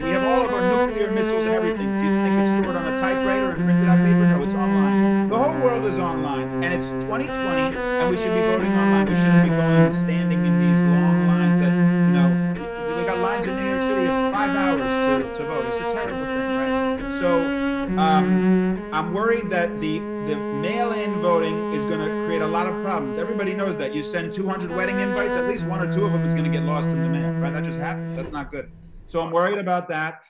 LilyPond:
\new Staff \with { instrumentName = "cello" } { \time 4/4 \tempo 4 = 68 c'8 b8 a4 g4 c'4 | f4 g4 c2~ | c16 c'8 b8 a8 g8 f8 e8 f8.~ | f2~ f16 ais4 c'8.~ |
c'16 cis'8 c'8 ais4 c'4 cis'8.~ | cis'16 fis4 gis2~ gis8.~ | gis1 | b4 e2. | }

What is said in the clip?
We have all of our nuclear missiles and everything. Do you think it's stored on a typewriter and printed out paper? No, it's online. The whole world is online and it's 2020 and we should be voting online. We shouldn't be going and standing in these long lines that, you know, is- we got lines in New York City. It's five hours to, to vote. It's a terrible thing, right? So um, I'm worried that the, the mail-in voting is going to create a lot of problems. Everybody knows that. You send 200 wedding invites, at least one or two of them is going to get lost in the mail, right? That just happens. That's not good. So I'm worried about that.